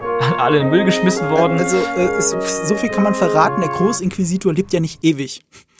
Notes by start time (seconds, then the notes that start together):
0.00 A#3 F4 A#4 C#5
0.58 C4 D#4 G#4 D#5
1.15 C#4 F5
1.45 C4
1.73 A#3 A#4
2.02 G#3
2.29 F#3 D#5
2.85 G#3 C4 G#4
3.42 C#3 F4 C#5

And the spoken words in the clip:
alle in den Müll geschmissen worden? Also äh, so viel kann man verraten. Der Großinquisitor lebt ja nicht ewig.